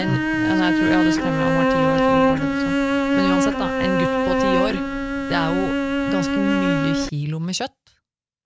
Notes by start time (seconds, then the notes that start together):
0.00 D#4
1.19 C4
2.37 C#4
3.52 C4
4.72 C#4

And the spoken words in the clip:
En, ja, nei, jeg tror, ja, det stemmer, han var ti år, jeg tror det var det du sa. Men uansett, da, en gutt på ti år, det er jo ganske mye kilo med kjøtt.